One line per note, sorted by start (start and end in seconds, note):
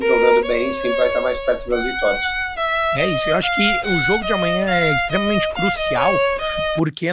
0.00 0.42 A#4
0.42 1.70 C#5
1.71 2.56 F#5
2.56 2.97 E5
2.97 3.39 D#5
3.42 3.83 F5
3.83 4.22 F#5
4.22 4.64 D#5
4.67 5.09 F5
5.09 5.52 D#5
5.55 5.76 F5
5.76 5.96 D#5
5.96 6.38 C#5
6.38 6.79 D#5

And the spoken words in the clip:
jogando bem, sempre vai estar mais perto das vitórias. É isso, eu acho que o jogo de amanhã é extremamente crucial, porque